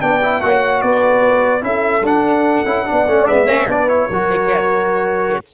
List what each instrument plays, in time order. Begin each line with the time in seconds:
0.00 tuba B3, trombone D4, horn D5, trumpet G5
0.22 trombone E4
0.41 tuba A#3, trombone F#4, horn C#5, trumpet F#5
0.81 tuba B3, horn B4, trumpet D5
1.61 tuba C#4, trombone E4, horn A4, trumpet E5
2.02 tuba D4, trombone D4, trumpet F#5
2.65 tuba C#4, trombone E4
2.85 trombone D4, horn D5
2.91 tuba B3
3.07 tuba A3, trombone C#4
3.26 tuba G#3, trombone B3, trumpet E5
3.46 tuba A#3, trombone C#4, horn C#5
3.67 tuba B3, trombone D4, horn B4, trumpet D5
3.88 trombone E4, trumpet C#5
4.08 tuba F#3, trombone F#4, horn A#4